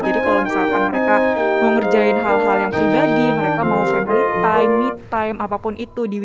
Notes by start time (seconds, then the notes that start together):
0.00 C4 D#4 C5 G#5
0.23 D4 F4
0.44 D#4 G4 A#4 G5
0.68 D4 F4
0.91 C4 D#4 C5 G#5
1.35 A#3 G4 G5
1.77 G#3 C5 F5
2.26 A#3 D4 A#4
2.72 D#3 D#4 G5
3.39 D4
3.60 F3 C4 A4 F5
3.82 G3 A#4
4.06 A3 F4 C5 D#5
4.30 F3 A4
4.52 A#3 A#4 D5